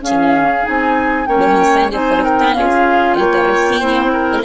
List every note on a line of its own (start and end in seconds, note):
0.00 0.63 C#4
0.00 0.64 C#4
0.00 1.28 G#4
0.00 0.65 F5
0.63 1.27 C4
0.63 1.26 D#4
0.63 1.26 G#5
1.26 1.90 A#3
1.26 1.89 C#4
1.26 1.91 C#5
1.26 1.89 G5
1.91 2.53 C4
1.91 2.55 D#4
1.91 2.23 C5
1.91 2.23 G#5
2.23 2.54 A#4
2.23 2.54 G5
2.53 3.17 C#4
2.53 3.80 F4
2.53 3.17 G#4
2.53 3.14 F5
3.14 3.80 A#3
3.14 3.79 C#5
3.14 4.40 G5
3.79 4.43 C4
3.79 4.43 E4
3.79 4.11 C5
4.12 4.43 A#4